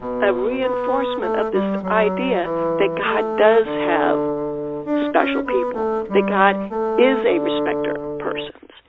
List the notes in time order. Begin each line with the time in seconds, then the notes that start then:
0.00 B2
0.61 B3
1.20 A3
1.52 G3
1.82 F#3
2.42 E3
3.02 A3
3.64 D3
4.85 D4
5.14 C#4
5.44 B3
5.73 A3
6.09 G3
6.69 A3
7.25 D3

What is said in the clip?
a reinforcement of this idea that God does have special people, that God is a respecter of persons,